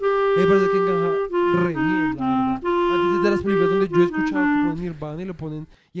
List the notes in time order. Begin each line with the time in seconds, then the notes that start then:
0.00 G4
1.29 F4
1.71 D#4
2.15 C4
2.62 F4
3.43 G4
3.90 F4
4.09 D#4
4.30 D4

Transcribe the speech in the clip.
A mí me parece que encaja re bien, la verdad. Antes de las películas donde yo he escuchado que ponen Nirvana y lo ponen y